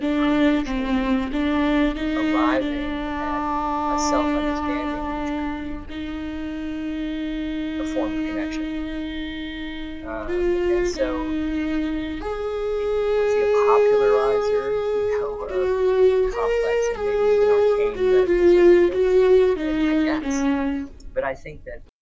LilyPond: \new Staff \with { instrumentName = "viola" } { \time 4/4 \tempo 4 = 92 d'4 c'4 d'4 dis'4 | d'1~ | d'4 dis'2.~ | dis'2.~ dis'8. f'16~ |
f'8. dis'2 gis'4~ gis'16~ | gis'2.~ gis'8. fis'16~ | fis'4 ais'4 gis'4. fis'8 | f'4 fis'4 dis'4 cis'4 | }